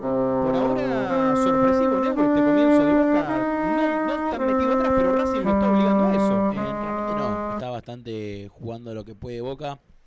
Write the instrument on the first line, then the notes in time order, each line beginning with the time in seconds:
bassoon
0.00 C3
1.08 C4
2.15 D4
3.27 D#4
4.37 C4
5.43 G3
6.55 G#3